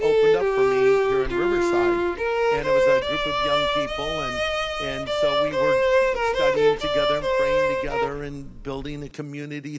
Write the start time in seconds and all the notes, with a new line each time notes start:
0.00 A4
0.39 G4
1.30 F4
2.17 A#4
2.63 C5
3.01 D5
3.86 D#5
5.06 D5
5.52 C5
6.14 A#4
6.34 C5
6.55 A4
6.80 D5
7.21 C5
7.90 A#4